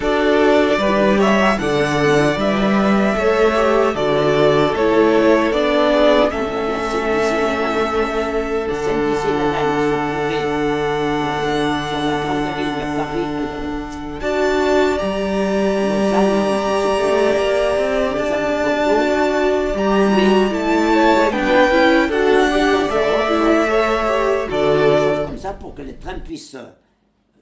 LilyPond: <<
  \new Staff \with { instrumentName = "violin" } { \time 4/4 \tempo 4 = 76 d''4. e''8 fis''4 e''4~ | e''4 d''4 cis''4 d''4 | e''2. fis''4~ | fis''1~ |
fis''2 a''4 ais''4~ | ais''2. a''4~ | a''4 ais''4 a''4 g''4 | fis''4 e''2 d''4 | }
  \new Staff \with { instrumentName = "violin" } { \time 4/4 a'4 b'8 cis''8 d''2 | cis''4 a'2~ a'8 gis'8 | a'1~ | a'1~ |
a'2 d''2~ | d''1~ | d''2~ d''8 cis''8 b'4 | a'8 d''4. cis''4 a'4 | }
  \new Staff \with { instrumentName = "viola" } { \time 4/4 fis'4 g'4 a'4 b'4 | a'8 g'8 fis'4 e'4 d'4 | cis'2. d'4~ | d'1~ |
d'2 fis'4 g'4~ | g'1 | fis'4 g'8 fis'8 e'4 d'8 e'8 | fis'8 g'8 a'8 e'8 a'8 g'8 fis'4 | }
  \new Staff \with { instrumentName = "cello" } { \time 4/4 d'4 g4 d4 g4 | a4 d4 a4 b4 | a2. d4~ | d1~ |
d2 d'4 g4~ | g4. a8 ais8 c'8 d'4~ | d'4 g4 a4 b8 cis'8 | d'4 a2 d4 | }
>>